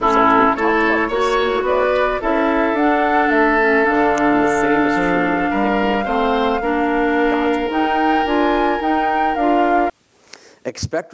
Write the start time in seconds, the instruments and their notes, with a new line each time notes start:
0.00 bassoon A2, clarinet C#4, oboe E4, flute A4
0.54 bassoon A3, clarinet E4, oboe A4, flute C#5
1.08 bassoon A#3, clarinet F#4, oboe C#5
1.62 bassoon B3, oboe B4, flute D5
2.21 bassoon C#4, clarinet E4, oboe A4, flute E5
2.73 bassoon D4, clarinet D4, flute F#5
3.29 bassoon A3, flute E5
3.60 clarinet C#4
3.83 bassoon D3, clarinet D4, flute F5
4.94 bassoon F3
5.50 bassoon G3, oboe A#4
6.04 bassoon A3, clarinet C4, oboe C5
6.60 bassoon A#3, clarinet D4, oboe A#4
7.69 bassoon D#4, clarinet D#4, flute G5
8.24 bassoon D4, clarinet F4, flute G#5
8.80 clarinet D#4, bassoon D#4, flute G5
9.35 bassoon D4, clarinet F4, flute F5